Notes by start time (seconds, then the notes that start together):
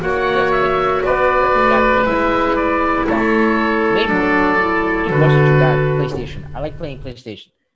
0.00 A#3 F#4 C#5 F#5
0.51 E5
1.04 B3 B4 D5
1.54 A3
2.05 G#3 E4 E5
2.56 D5
3.07 A3 A4 C#5
4.07 F#3 D4 D5
4.58 E4
5.10 D3 F#4 B4